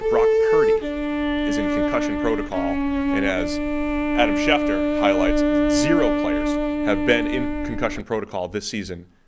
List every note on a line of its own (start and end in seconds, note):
0.00 0.81 A4
0.81 2.50 D4
2.52 3.35 C#4
3.35 8.00 D4